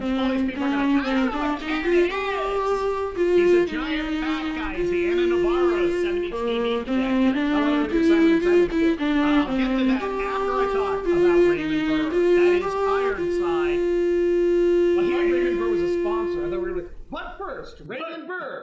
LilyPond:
\new Staff \with { instrumentName = "viola" } { \time 4/4 \tempo 4 = 114 c'4 cis'4 c'8 d'8 dis'8 f'8 | g'2 f'4 dis'4~ | dis'4 f'2. | ais4 c'4 d'4 e'4 |
f'8 e'8 d'4 c'4 g'4~ | g'4 f'4 dis'4 f'4 | g'4 f'2.~ | f'1 | }